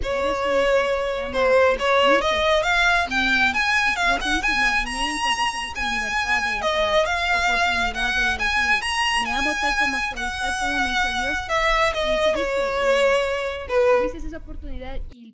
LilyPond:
\new Staff \with { instrumentName = "violin" } { \time 4/4 \tempo 4 = 136 cis''2. c''4 | cis''4 dis''4 f''4 g''4 | gis''4 f''8 fis''8 gis''4 ais''4~ | ais''4 gis''2 dis''4 |
f''2 fis''4 gis''4 | ais''4 gis''2 fis''4~ | fis''2 e''4 dis''4 | cis''2. b'4 | }